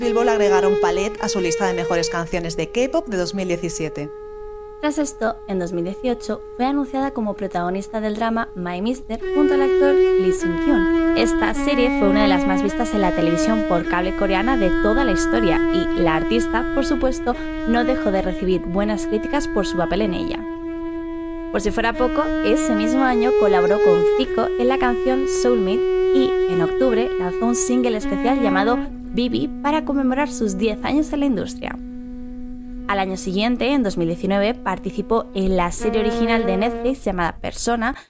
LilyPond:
\new Staff \with { instrumentName = "viola" } { \time 4/4 \tempo 4 = 52 gis'4 ais'4 gis'2~ | gis'1 | fis'4 e'4 cis'4 dis'4 | e'2. dis'4 |
e'2. dis'4 | gis'4 fis'2.~ | fis'16 cis'8. b2.~ | b2. ais4 | }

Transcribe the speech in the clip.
Billboard agregaron Palette a su lista de mejores canciones de K-pop de 2017. Tras esto, en 2018 fue anunciada como protagonista del drama My Mister junto al actor Lee Sung-kyun. Esta serie fue una de las más vistas en la televisión por cable coreana de toda la historia y la artista, por supuesto, no dejó de recibir buenas críticas por su papel en ella. Por si fuera poco, ese mismo año colaboró con Zico en la canción Soulmate y, en octubre, lanzó un single especial llamado Bibi para conmemorar sus 10 años en la industria. Al año siguiente, en 2019, participó en la serie original de Netflix llamada Persona,